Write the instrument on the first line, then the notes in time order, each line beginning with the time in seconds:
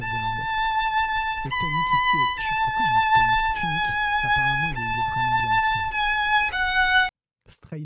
violin
0.00 A5
1.50 B5
2.37 A5
3.55 G#5
4.75 A5
5.91 G#5
6.52 F#5